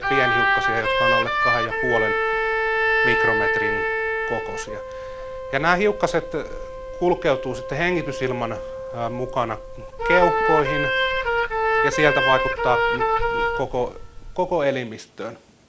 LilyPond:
\new Staff \with { instrumentName = "oboe" } { \time 4/4 \tempo 4 = 141 g'2 c''4 d''4 | a'1~ | a'2. c''4~ | c''1~ |
c''1~ | c''2.~ c''8 ais'8 | a'4 c''4. ais'8 a'4 | c''4. ais'4 a'8 ais'4 | }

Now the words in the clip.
pienhiukkasia, jotka on alle 2,5 mikrometrin kokoisia. Ja nämä hiukkaset kulkeutuu sitten hengitysilman mukana keuhkoihin ja sieltä vaikuttaa koko, koko elimistöön.